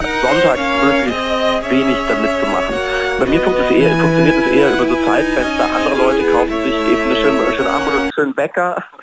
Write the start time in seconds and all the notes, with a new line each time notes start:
0.00 D#4 A#4 F#5
0.26 C5
0.52 A#3 C#4 C#5 F5
1.06 C4 G#4 D#5
1.62 C#4 C#5 E5
2.71 A#3 F#4 F#5
3.25 B3 B4 D#5
3.77 E3 E4 G#5
4.32 E4
4.60 F#5
4.86 G#5
5.13 D#4
5.40 C#4 D#4 D#5
5.69 C4
5.94 C#4 E4 G#4
6.20 B3
6.48 A3 C#5 E5
7.56 A#3 C#4 F#5